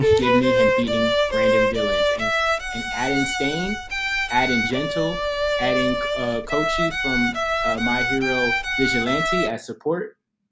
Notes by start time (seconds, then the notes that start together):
0.01 A4
0.21 B4
0.41 C5
0.87 D5
1.30 C5
1.74 D5
2.18 E5
2.59 F#5
3.90 G5
4.28 F#5
4.72 D5
6.49 E5
6.90 F#5
7.34 E5
7.77 F#5
8.20 G5
8.63 F#5
9.06 E5